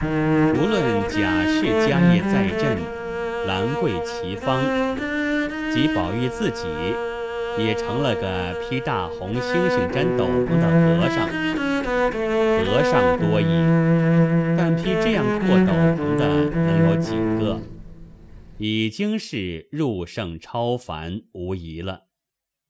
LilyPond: \new Staff \with { instrumentName = "cello" } { \time 4/4 \tempo 4 = 109 dis4 ais4 dis'4 a8 f8 | g8 a8 ais2. | c'4 d'4 dis'4 ais4~ | ais1~ |
ais4 b4 b,4 e4 | e'8 dis'8 cis'8 b8 a4 b4 | e2. a8 gis8 | fis8 e8 d4 e4 a,4 | }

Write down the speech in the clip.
无论贾氏家业在振。兰桂齐芳，即宝玉自己也成了个披大红猩猩毡斗篷的和尚。和尚多矣，但披这样阔斗篷的能有几个？已经是入圣超凡无疑了。